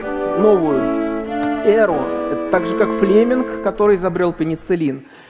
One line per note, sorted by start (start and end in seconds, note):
0.00 0.62 B3
0.00 0.64 D4
0.00 0.60 G4
0.00 0.63 D5
0.60 1.88 A3
0.60 1.25 C#4
0.60 1.23 E4
0.60 1.26 E5
1.25 1.88 D4
1.25 1.56 F5
1.56 1.87 E5
1.88 2.52 G#3
1.88 2.51 B3
1.88 3.76 E4
1.88 2.51 D5
2.51 3.76 A3
2.51 3.77 A3
2.51 3.76 C5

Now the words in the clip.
новую эру, так же как Флеминг, который изобрел пенициллин.